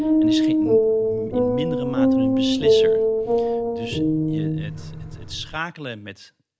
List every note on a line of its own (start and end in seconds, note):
0.00 0.65 D#4
0.65 1.30 A3
1.32 1.95 B3
1.95 2.60 C4
2.61 3.26 A3
3.26 3.91 A#3
3.92 4.57 D#3